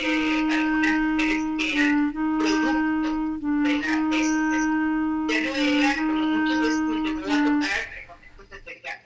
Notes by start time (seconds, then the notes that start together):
0.00 D#4
1.70 D4
2.12 D#4
3.39 D4
3.82 D#4
5.52 D4
5.93 D#4
7.25 D4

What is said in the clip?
algunas mujeres que eran producto de la tesis. Ya no era, como muchas veces me llevó a tocar en momentos de